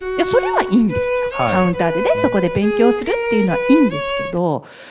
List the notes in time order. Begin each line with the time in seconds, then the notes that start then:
0.00 F#4
0.89 B4
1.30 C#5
1.73 B4
2.60 G#4
3.04 A#4
3.48 B4
3.89 C#5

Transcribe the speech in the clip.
いやそれはいいんですよ、はい、カウンターでねそこで勉強するっていうのはいいんですけど